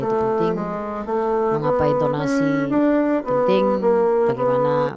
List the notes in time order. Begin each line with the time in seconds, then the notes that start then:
0.00 A3
0.54 G#3
1.05 A3
1.60 B3
2.16 C#4
2.69 D4
3.24 B3
3.81 A#3
4.36 B3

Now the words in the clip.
itu penting? Mengapa intonasi penting? Bagaimana